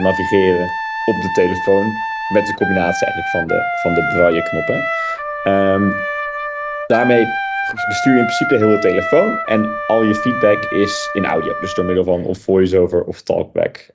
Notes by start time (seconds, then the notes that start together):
0.00 A5
2.59 G5
3.48 F5
4.31 E5
5.17 D5
6.90 G5
7.76 F5
8.60 E5
9.45 D5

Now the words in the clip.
navigeren op de telefoon met de combinatie eigenlijk van de, van de braille knoppen. Um, daarmee bestuur je in principe heel de telefoon en al je feedback is in audio. Dus door middel van of voiceover of talkback.